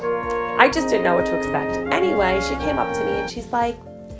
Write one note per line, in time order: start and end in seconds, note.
0.00 0.74 A#3
0.00 0.75 F4
0.00 0.73 A#4
0.00 0.73 C#5
0.75 1.85 C4
0.75 1.84 D#4
0.75 2.59 G#4
0.75 1.85 D#5
1.84 3.30 C#4
1.84 2.59 C#4
1.84 2.58 F5
2.59 3.30 A#3
2.59 3.30 A#4
2.59 3.30 G5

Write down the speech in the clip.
I just didn't know what to expect. Anyway, she came up to me and she's like,